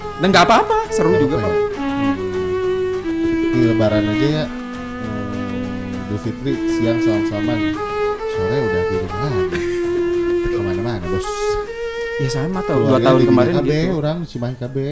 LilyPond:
\new Staff \with { instrumentName = "viola" } { \time 4/4 \tempo 4 = 139 gis'2 a'4 gis'4 | cis'4 fis'2 e'4~ | e'4 dis'4 b2~ | b2. e'4~ |
e'4 dis'4 gis'4 a'4~ | a'4 gis'8 fis'8 f'2~ | f'4. fis'8 gis'4 ais'4~ | ais'4 gis'4 f'2 | }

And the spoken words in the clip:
dan nggak apa-apa seru Nggak juga kok ya? Hmm. Nih lebaran aja ya. Hmm, Idul Fitri siang salam-salaman. Sore udah di rumah lagi. Ke mana-mana bos. ya sama tau dua tahun di kemarin KB, gitu orang Cimahi KB